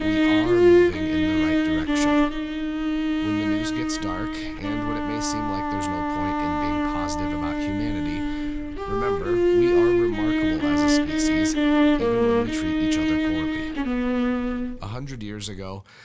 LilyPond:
\new Staff \with { instrumentName = "viola" } { \time 4/4 \tempo 4 = 130 dis'4 f'4 dis'2 | d'4 dis'2.~ | dis'2 d'2~ | d'1~ |
d'2. g'4 | f'2 dis'4 d'4 | dis'4 d'4 ais4 dis'4~ | dis'4.~ dis'16 cis'16 b2 | }